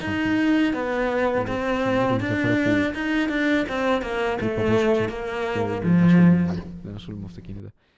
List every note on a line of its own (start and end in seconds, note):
0.00 0.73 D#4
0.73 1.46 B3
1.47 2.20 C4
2.20 2.93 D4
2.94 3.29 D#4
3.29 3.65 D4
3.68 4.01 C4
4.01 4.38 A#3
4.41 5.09 A3
5.09 5.82 A#3
5.83 6.56 F3